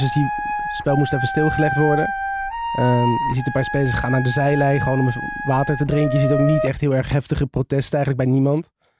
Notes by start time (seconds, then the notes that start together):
0.00 G#5
0.87 G5
2.50 A#5
3.36 G#5
5.87 D#5